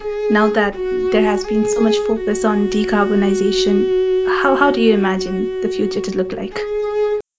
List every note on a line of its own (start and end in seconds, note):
0.00 0.69 G#4
0.73 1.44 F#4
1.44 2.16 G#4
2.16 6.50 F#4
6.52 7.21 G#4